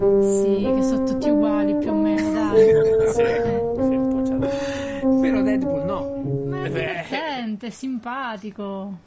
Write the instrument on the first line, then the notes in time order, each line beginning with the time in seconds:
tuba
0.00 G3
0.63 C4
1.22 D4
1.87 D#4
2.51 A3
3.14 A#3
3.77 C4
4.40 C#4
5.01 C4
5.61 C#4
6.24 C#3